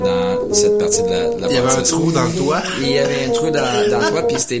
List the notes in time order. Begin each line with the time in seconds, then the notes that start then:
0.00 B3
0.49 G#3
0.93 A#3
1.42 B3
1.87 E3
2.33 F#3
2.82 B3
3.27 A#3
3.70 G#3
4.20 A#3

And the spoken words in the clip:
dans cette partie de la, de la Il y bâtisse. avait un trou dans le toit? Il y avait un trou dans, dans le toit, puis c'était